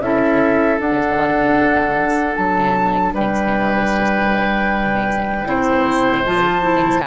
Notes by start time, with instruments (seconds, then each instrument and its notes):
0.00 bassoon C#4, clarinet E4, oboe A4, flute E5
0.79 bassoon D4, clarinet D4, flute F#5
2.35 bassoon F#3, flute A5
3.13 bassoon G3, oboe B4, flute G5
5.45 bassoon C4, clarinet E4, oboe C5
6.25 bassoon F3, clarinet F4, flute A5
6.62 clarinet E4